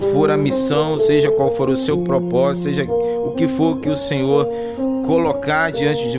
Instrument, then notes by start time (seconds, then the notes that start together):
tuba
0.00 G3
0.49 C4
0.72 A#3
0.97 A3
1.42 A#3
1.65 C4
1.89 F3
2.87 A#3
3.34 C4
3.83 C#4
4.29 A#3
4.76 C4
5.24 C#4
5.73 A#3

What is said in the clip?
for a missão, seja qual for o seu propósito, seja o que for que o Senhor colocar diante de